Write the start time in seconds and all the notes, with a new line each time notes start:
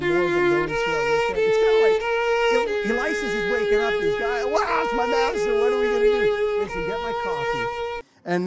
0.01 F4
0.67 A#4
1.35 A4
2.00 A#4
2.66 G#4
4.67 A#4
5.33 G#4
6.68 A#4